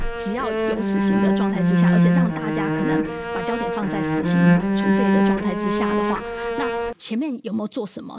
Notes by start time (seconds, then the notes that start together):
0.00 A#3
0.40 A3
0.77 G3
1.54 F3
2.29 D#3
3.05 A#3
3.85 D#3
4.23 F3
4.60 G3
5.40 G#3
6.17 A#3